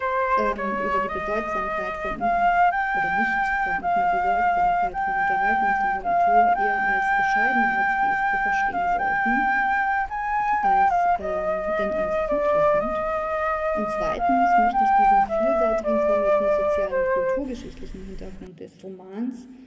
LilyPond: \new Staff \with { instrumentName = "flute" } { \time 4/4 \tempo 4 = 110 c''4 cis''4 dis''2 | f''4 g''2 f''4~ | f''4 g''2 f''4 | g''1 |
f''8 g''2 gis''4 g''8 | f''8 dis''2 d''4 dis''8~ | dis''2 f''4 g''4 | e''4 d''2 c''4 | }